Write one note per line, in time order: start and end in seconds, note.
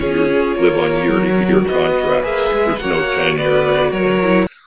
0.00 0.55 C#4
0.00 1.12 F4
0.00 0.56 G#4
0.00 1.65 C#5
0.55 1.08 A#3
0.55 1.69 A#4
1.08 1.64 F#3
1.08 2.22 F#4
1.67 2.22 B3
1.67 2.81 B4
1.67 2.23 D#5
2.22 2.50 A#3
2.22 2.78 G#4
2.22 2.78 E5
2.52 2.80 G#3
2.78 3.36 A#3
2.78 4.21 F#4
2.78 3.37 C#5
2.78 3.34 F#5
3.37 3.91 B3
3.37 3.90 B4
3.37 3.91 D5
3.90 4.47 F#3
3.90 4.46 A#4
3.90 4.47 C#5
4.22 4.47 E4